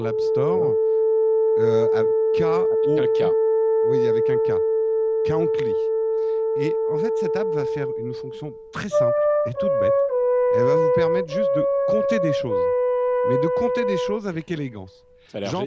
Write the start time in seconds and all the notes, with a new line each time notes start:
0.00 A4
8.91 D5
9.54 C#5
10.09 B4
11.28 C#5
12.47 B4